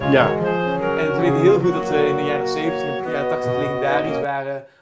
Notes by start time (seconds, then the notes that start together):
0.00 C#3 G#3 F4 C#5
0.20 D#3 F#4
0.39 F3 G#4 C5
0.60 C#4
0.80 F#3 A#4
1.03 F#4
1.21 C#3 G#4
1.42 F4
1.50 B3
1.60 F#3 A#3 F#4
2.64 C#5
3.04 B3 D#5
3.44 B2
3.84 B3 D#4
4.03 A#3 C#4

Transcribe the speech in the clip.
ja. En ze weten heel goed dat ze in de jaren 70 en jaren 80 legendarisch waren